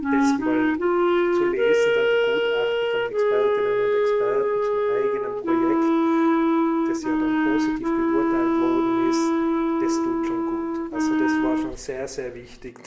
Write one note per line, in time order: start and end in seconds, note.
0.00 0.38 C#4
0.38 0.77 D#4
0.78 1.55 F4
1.56 3.11 A#4
3.11 5.44 G#4
5.44 7.00 E4
7.00 7.78 D#4
7.80 10.91 E4
10.91 11.68 D#4